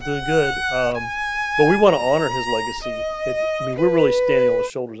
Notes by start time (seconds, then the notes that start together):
0.00 F#5
0.94 G#5
1.87 A#5
2.81 D#5
3.77 B4